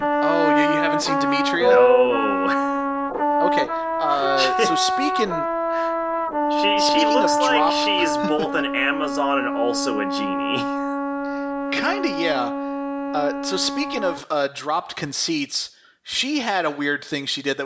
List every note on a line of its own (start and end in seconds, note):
0.00 1.05 D4
1.07 1.58 C#4
1.58 2.08 B3
2.08 3.13 C#4
3.18 3.67 D4
3.67 4.19 E4
4.20 5.25 F#4
5.29 6.31 E4
6.31 8.41 D4
8.42 14.21 C#4